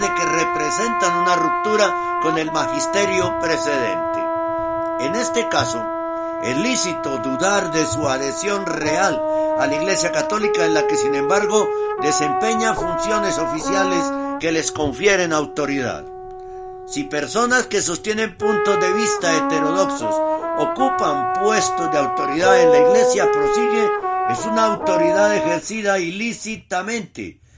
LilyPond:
\new Staff \with { instrumentName = "trombone" } { \time 4/4 \tempo 4 = 75 f'2. e'4~ | e'1~ | e'2. dis'4~ | dis'4 gis'2 fis'4 |
e'4 cis'4 fis'2~ | fis'2. gis'4 | cis'4 dis'8 e'8 fis'2 | b4 gis'4 fis'8 e'8 dis'4 | }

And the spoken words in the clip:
de que representan una ruptura con el magisterio precedente. En este caso, es lícito dudar de su adhesión real a la Iglesia Católica en la que, sin embargo, desempeña funciones oficiales que les confieren autoridad. Si personas que sostienen puntos de vista heterodoxos ocupan puestos de autoridad en la Iglesia, prosigue, es una autoridad ejercida ilícitamente.